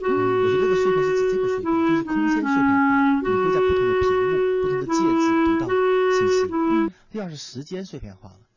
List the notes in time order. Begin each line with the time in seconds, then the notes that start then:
0.00 F#4
1.62 E4
2.03 D#4
2.41 C#4
3.21 F#4
4.86 E4
5.65 F#4
6.48 E4